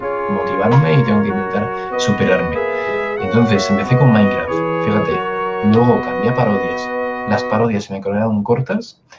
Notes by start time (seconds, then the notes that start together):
0.00 C#4 F4 G#4 C#5
0.62 A#3 A#4
1.28 F#3 F#4
1.89 B3 B4 D#5
2.53 A#3 G#4 E5
2.87 G#3
3.17 A#3 F#4 C#5 F#5
3.53 E5
3.82 B3 B4 D#5
4.47 E3 G#4 C#5
5.08 F#3 F#4 A#4
5.74 B3 B4 D#5